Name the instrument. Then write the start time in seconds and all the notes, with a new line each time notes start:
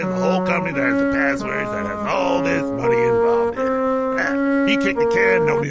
bassoon
0.01 F#3
0.70 C#4
1.38 G#3
2.10 C#3
2.81 A#3
3.55 C4
4.23 C#4
4.95 A#3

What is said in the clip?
in the whole company that has the passwords, that has all this money involved in it. Ah, he kicked the can, nobody